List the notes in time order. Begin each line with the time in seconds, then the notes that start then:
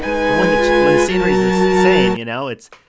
0.00 G#3 D#4 B4 G#5
0.58 F4
1.08 F#3 F#4 A#4 A5